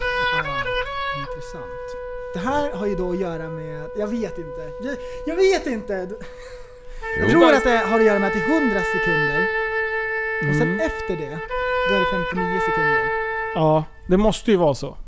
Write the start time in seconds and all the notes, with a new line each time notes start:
0.00 B4
0.44 C#5
0.64 B4
0.84 C#5
1.27 B4
7.01 A4
11.49 B4
12.36 A4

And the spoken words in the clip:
Ah, intressant. Det här har ju då att göra med... Jag vet inte. Jag, jag vet inte! Jag Jo. tror att det har att göra med att det är 100 sekunder. Och sen Mm. efter det, då är det 59 sekunder. Ja, det måste ju vara så.